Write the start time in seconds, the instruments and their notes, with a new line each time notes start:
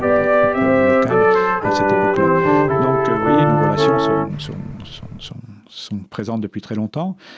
0.00 tuba B3, trombone G4, trumpet D5, horn D5
0.53 tuba C4, horn C5, trumpet E5
1.08 tuba F#3, horn A4, trombone A4, trumpet D5
1.34 trumpet C5
1.61 tuba G3, trombone D4, horn G4, trumpet B4
1.89 tuba F#3
2.15 tuba E3, trombone C4, trumpet C5
2.43 tuba D3, trombone D4
2.67 tuba C#3, trombone E4, trumpet A4
3.21 tuba D3, trombone D4, horn F4
3.74 tuba A3, trombone C#4, horn E4